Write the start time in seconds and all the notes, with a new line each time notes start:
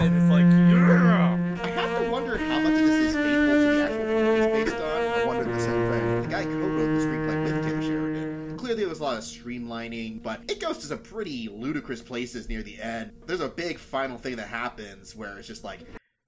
0.00 F3
1.55 A#3
2.38 D#4
3.13 D4
3.87 A3
4.69 A#3
5.45 A#2
6.25 D#3
8.55 A#3